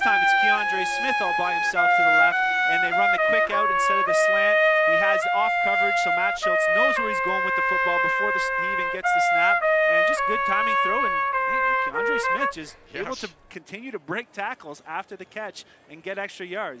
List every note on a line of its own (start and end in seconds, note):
0.00 0.57 G5
0.57 1.73 G#5
1.75 2.31 F5
2.31 2.89 F#5
2.90 3.17 F5
3.17 3.46 D#5
3.51 4.06 C#5
4.06 5.21 D#5
5.21 6.38 F5
6.42 6.96 D#5
6.96 9.00 C5
9.03 9.61 F5
9.61 10.16 D#5
10.16 11.32 C#5
11.32 11.91 C5
11.94 12.23 A#4
12.23 12.38 C5
12.38 12.52 C#5